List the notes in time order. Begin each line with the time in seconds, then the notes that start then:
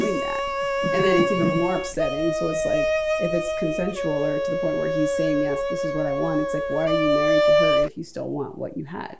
0.00 C#5
1.99 D#5
3.95 C#5
6.86 D5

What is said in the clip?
doing that, and then it's even more upsetting. So it's like if it's consensual or to the point where he's saying yes, this is what I want. It's like why are you married to her if you still want what you had?